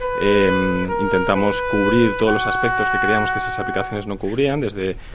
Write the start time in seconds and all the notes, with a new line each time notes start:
0.00 B4
0.88 A#4
1.33 B4
2.25 F#4